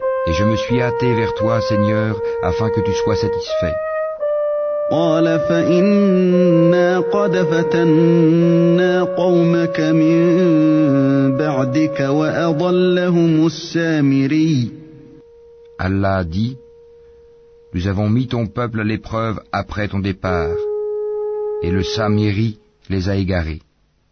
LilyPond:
\new Staff \with { instrumentName = "horn" } { \time 4/4 \tempo 4 = 86 c''4 ais'4 c''4 ais'4~ | ais'4 dis''4 d''2~ | d''4 c''4 ais'2 | cis''1~ |
cis''2. ais'4~ | ais'1~ | ais'1~ | ais'4 gis'2. | }